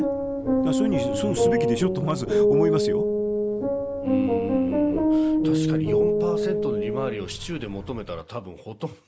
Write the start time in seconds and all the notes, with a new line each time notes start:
0.00 C#4
0.46 C4
0.91 C#4
1.36 A#3
1.79 F#3
2.28 G#3
3.61 C#4
4.05 C4
4.28 A#3
4.48 C4
4.71 D4
4.95 D#4
5.40 D#3
5.86 G#3